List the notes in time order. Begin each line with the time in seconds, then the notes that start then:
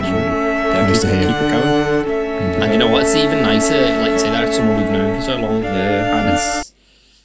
0.00 A3 C#4 A4 E5
1.01 D3 D4 F#5
2.03 A3 C#4 E5
5.62 D4 F5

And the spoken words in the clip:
It's mm-hmm. really yeah nice keep, to hear. keep it going keep mm-hmm. it And going. you know what? It's even nicer, like you say, that it's someone we've known for so long. yeah yeah And mm. it's